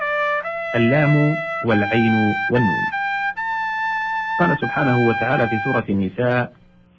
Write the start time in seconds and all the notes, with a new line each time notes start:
0.00 D5
0.43 E5
1.69 G5
2.54 A5
2.91 G5
3.36 A5
4.61 G5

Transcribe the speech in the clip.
اللام والعين والنون. قال سبحانه وتعالى في سورة النساء